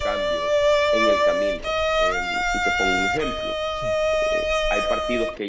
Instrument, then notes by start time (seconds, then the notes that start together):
violin
0.00 D5
1.64 D#5
2.11 F5
3.20 D#5